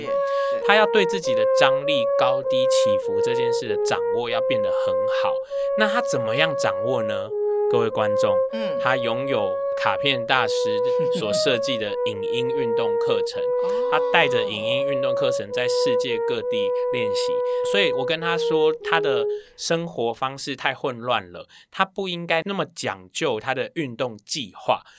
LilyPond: \new Staff \with { instrumentName = "horn" } { \time 4/4 \tempo 4 = 99 cis''4 ais'4 c''4 cis''4 | c''4 ais'4 gis'8 ais'8 c''4~ | c''4 cis''2. | gis'4 c''4 cis''2~ |
cis''4 b'4. dis''8 cis''8 b'8 | ais'2 b'2 | cis''4. b'4 ais'8 b'4~ | b'2 ais'4 gis'4 | }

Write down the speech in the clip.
列他要对自己的张力高低起伏这件事的掌握要变得很好。那他怎么样掌握呢？各位观众，嗯，他拥有卡片大师所设计的影音运动课程，他带着影音运动课程在世界各地练习。所以我跟他说，他的生活方式太混乱了，他不应该那么讲究他的运动计划。